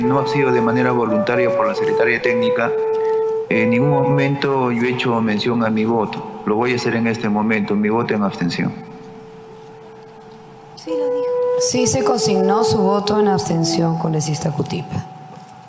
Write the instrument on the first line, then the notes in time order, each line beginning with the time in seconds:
horn
0.01 A4
1.07 D5
1.31 C#5
1.73 A4
2.20 B4
2.62 A4
3.49 B4
4.33 A4
10.86 B4
11.74 A4
11.96 G#4
12.17 A4
13.03 G#4
13.48 E4